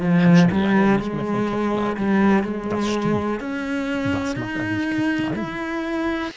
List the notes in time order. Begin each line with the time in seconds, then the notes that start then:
0.00 F3
0.51 G3
0.99 G#3
1.96 G3
2.43 G#3
3.40 C#4
4.35 D#4
5.35 E4